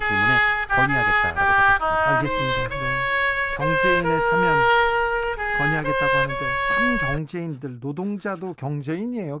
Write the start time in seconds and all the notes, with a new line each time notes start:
0.00 G#4
0.69 G4
0.88 G#4
1.35 G4
1.79 D#4
2.24 C5
2.70 C#5
3.60 C5
4.03 A#4
5.37 G#4
5.84 C5
6.28 C#5